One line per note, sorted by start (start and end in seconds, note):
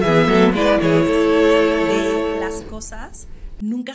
0.00 0.27 E3
0.00 0.27 G#4
0.00 0.51 E5
0.07 0.55 B3
0.27 0.53 F#3
0.27 0.53 A4
0.53 0.78 G#3
0.53 2.61 E4
0.53 0.81 B4
0.53 0.80 D5
0.80 1.06 E3
0.80 1.06 G#4
0.80 2.60 C#5
1.06 2.60 A3
1.06 2.59 A4